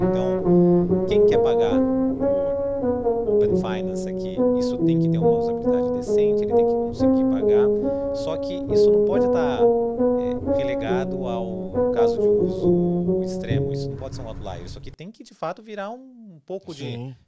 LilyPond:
\new Staff \with { instrumentName = "tuba" } { \time 4/4 \tempo 4 = 138 fis4 f4 fis8 gis8 ais4 | c'4 cis'4. b8 ais8 gis8 | fis2 b4 e4 | ais4 b4 gis4 ais4 |
c'4 gis4 cis'2 | gis4 b4 ais4 b4 | cis'4 fis2 b8 ais8 | gis8 fis8 f4 fis4 cis4 | }